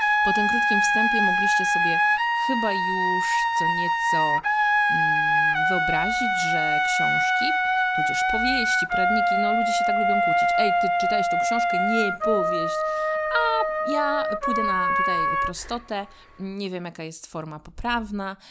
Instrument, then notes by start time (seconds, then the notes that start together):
trumpet
0.00 G#5
2.18 A#5
4.43 G#5
5.55 F#5
8.89 F5
12.20 D#5
14.41 C#5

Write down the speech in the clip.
Po tym krótkim wstępie mogliście sobie chyba już co nieco mm, wyobrazić, że książki, tudzież powieści, poradniki, no ludzie się tak lubią kłócić. Ej, ty czytałeś tą książkę? Nie, powieść. A ja pójdę na tutaj prostotę. Nie wiem, jaka jest forma poprawna.